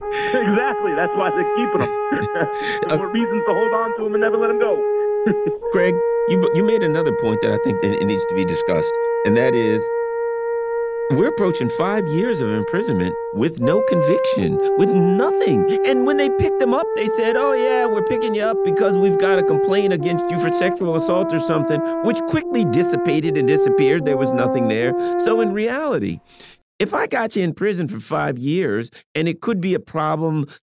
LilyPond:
\new Staff \with { instrumentName = "horn" } { \time 4/4 \tempo 4 = 75 gis'1 | ais'4 gis'2 ais'4~ | ais'1~ | ais'1~ |
ais'4 c''4 g'2~ | g'4 a'2 g'4~ | g'4 f'4 e'2 | f'4 g'4 c'4 f'4 | }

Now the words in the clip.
exactly. That's why they're keeping them. Uh, more reasons to hold on to them and never let them go. Craig, you you made another point that I think it, it needs to be discussed, and that is we're approaching five years of imprisonment with no conviction, with nothing. And when they picked them up, they said, "Oh yeah, we're picking you up because we've got a complaint against you for sexual assault or something," which quickly dissipated and disappeared. There was nothing there. So in reality, if I got you in prison for five years, and it could be a problem